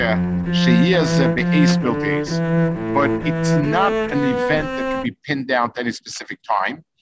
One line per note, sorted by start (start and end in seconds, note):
0.00 0.45 F2
0.46 0.91 F3
0.92 1.37 E3
1.38 1.81 F3
1.81 2.27 D3
2.29 2.75 E3
2.75 3.21 A2
3.21 3.64 E3
3.64 4.09 A3
4.09 4.55 B3
4.59 5.05 C4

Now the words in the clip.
Sheker, but it's not an event that can be pinned down to any specific time,